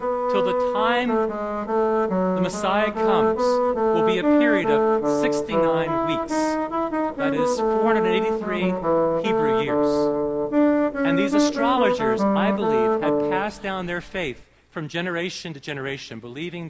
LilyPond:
\new Staff \with { instrumentName = "bassoon" } { \time 4/4 \tempo 4 = 143 b2~ b8 a8 gis4 | a4 fis4 gis4 a4 | b4 a4 d'4 a4 | d4 e4 e'4 dis'4 |
e'8 dis'8 cis'8 b8 a2 | gis8 fis8 e4 a4 d4~ | d4 d'4 cis'4 d'8 cis'8 | b8 a8 g4 a4 d4 | }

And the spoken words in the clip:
till the time the Messiah comes, will be a period of 69 weeks. That is 483 Hebrew years. And these astrologers, I believe, had passed down their faith from generation to generation, believing